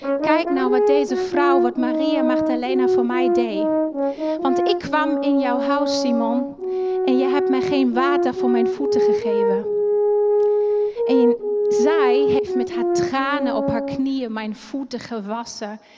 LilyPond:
\new Staff \with { instrumentName = "horn" } { \time 4/4 \tempo 4 = 137 cis'8 dis'8 f'16 fis'16 gis'4 fis'8 f'4 | dis'2 fis'4 f'4 | dis'4 cis'8 dis'8 f'4 cis'4~ | cis'2. fis'4~ |
fis'2 f'4 fis'4 | gis'4 ais'4 gis'2~ | gis'4 ais'4 gis'2~ | gis'8 fis'8 f'4 cis'2 | }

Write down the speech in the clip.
kijk nou wat deze vrouw, wat Maria Magdalena voor mij deed. Want ik kwam in jouw huis, Simon, en je hebt mij geen water voor mijn voeten gegeven. En zij heeft met haar tranen op haar knieën mijn voeten gewassen